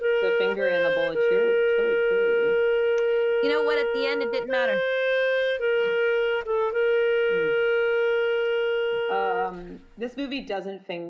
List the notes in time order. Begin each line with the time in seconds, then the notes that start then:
0.00 A#4
0.57 C5
1.12 A#4
4.48 C5
5.59 A#4
6.45 A4
6.72 A#4